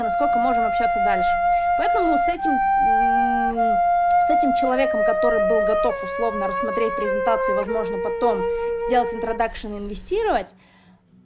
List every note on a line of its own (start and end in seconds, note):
0.00 2.35 F5
2.36 3.53 G5
3.55 4.71 F5
4.71 5.88 D#5
5.88 7.05 C#5
7.05 7.64 C5
7.66 9.42 A#4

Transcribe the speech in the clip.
и насколько можем общаться дальше. Поэтому с этим с этим человеком, который был готов условно рассмотреть презентацию и, возможно, потом сделать интродакшн и инвестировать,